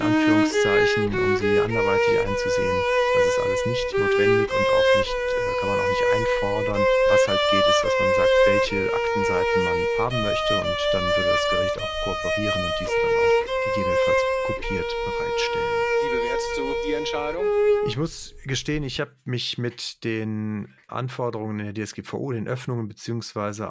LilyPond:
\new Staff \with { instrumentName = "violin" } { \time 4/4 \tempo 4 = 107 dis'4 gis'4 fis'8 gis'8 ais'4 | b'2. g'4 | c''4 b'2. | c''4 d''4 c''4. ais'8~ |
ais'2 dis''4 d''4~ | d''4 dis''2 ais'4 | c''2 ais'2~ | ais'2. gis'4 | }